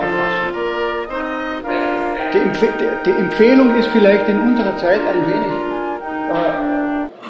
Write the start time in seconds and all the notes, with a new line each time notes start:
0.00 F3 F4 A4 C5
0.52 A#3 A#4 D5
1.05 C4 D#4 C5 D#5
1.23 D#5
1.62 D4 F4 A#4 F5
2.17 D#4 G5
3.25 D#3
4.36 D#4
4.91 D4 F4 A#5
5.17 D#4
5.46 F4
5.71 G#5
5.99 D#4 G5
6.54 D4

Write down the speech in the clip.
Auffassung. Die, Empf die Empfehlung ist vielleicht in unserer Zeit ein wenig äh,